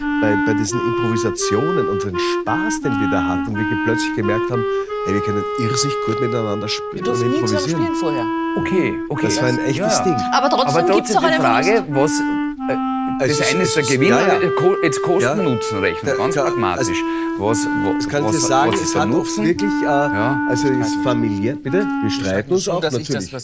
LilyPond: \new Staff \with { instrumentName = "clarinet" } { \time 4/4 \tempo 4 = 86 d'4 f'4 g'4 f'8 dis'8 | cis'4 dis'4 f'8 g'8 gis'4~ | gis'2 fis'4 e'4~ | e'4 dis'4 b2 |
c'4 d'4 c'4 a'4 | g'2 a'4 g'8 f'8 | e'4 d'4 e'2 | d'2. cis'4 | }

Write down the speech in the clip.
bei, bei diesen Improvisationen und den Spaß, den wir da hatten und wir plötzlich gemerkt haben, hey, wir können irrsinnig gut miteinander Wir spielen und durften nie zusammen improvisieren. spielen vorher. okay, okay. Das war ein echtes Ding. Aber trotzdem gibt's die auch einen Frage, was... Das ist- eine ist der Gewinn, ja, ja. jetzt Kosten-Nutzen-Rechnung, Ja, ganz klar, pragmatisch. Was, was, Das kann ich was, dir sagen, was es ist der hat Nutzen? wirklich, äh, Ja. also ist familiär, bitte? Wir streiten uns schon, auch dass ich, natürlich. das,